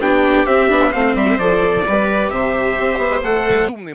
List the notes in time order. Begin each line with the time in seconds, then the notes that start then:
0.00 B3 D4 G4 G5
0.45 C4 E5
0.69 B3 D4
0.90 A3 C4 C5 F5
1.14 G3 E5
1.38 F3 A4 D5
1.86 G3 G4 B4
2.30 C3 C5 E5
2.79 C4
2.97 B3
3.23 A3 A4 F#5